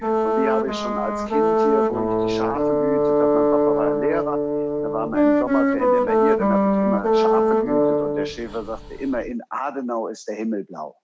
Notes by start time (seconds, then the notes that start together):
0.00 A3
0.66 G#3
1.29 A3
1.91 A2
2.54 D3
5.13 D4
5.45 C#4
5.78 B3
6.05 A3
6.38 G3
7.02 A3
7.64 D3